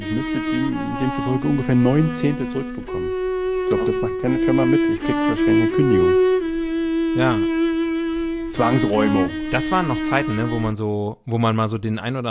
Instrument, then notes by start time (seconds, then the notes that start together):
viola
0.01 D#4
0.71 C#4
1.42 B3
2.87 F#4
4.26 E4
5.02 D4
5.36 E4
5.70 F#4
6.40 E4
8.56 D#4
8.94 C#4
9.28 D#4